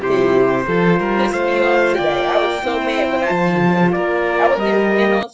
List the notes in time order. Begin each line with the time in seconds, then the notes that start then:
0.00 C3 E4 G4 C5
0.67 F3 F4 A4
0.99 G3 A#4
1.32 A3 C5 F5
1.95 A#3 D5 G5
2.62 C4 E4 C5
3.24 F3 F4 A5
3.92 A#3 A#4 D5
4.56 G3 G4 D#5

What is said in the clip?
pigs. Pissed me off today. I was so mad when I seen it. I wasn't even planning on